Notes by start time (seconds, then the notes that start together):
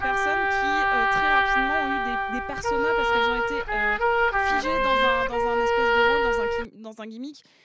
0.00 G4
2.63 A#4
3.67 G#4
3.99 A#4
4.32 G4
4.62 C5
5.31 A#4